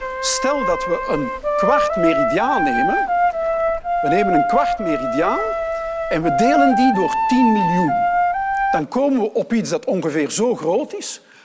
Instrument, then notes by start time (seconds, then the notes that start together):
flute
0.00 C5
1.42 D5
1.89 E5
2.37 G5
3.07 F5
3.32 E5
3.83 F5
4.77 E5
6.21 F5
6.69 G5
6.93 A5
7.87 F5
8.32 G5